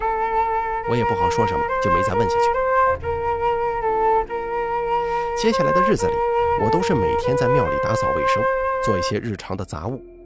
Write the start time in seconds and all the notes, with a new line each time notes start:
0.00 A4
0.83 A#4
1.68 C5
2.12 A#4
2.53 C5
3.02 A#4
3.81 A4
4.28 A#4
5.51 C5
5.98 A#4
6.59 A4
6.79 A#4
7.22 B4
7.65 C5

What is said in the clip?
我也不好说什么，就没再问下去。接下来的日子里，我都是每天在庙里打扫卫生，做一些日常的杂物，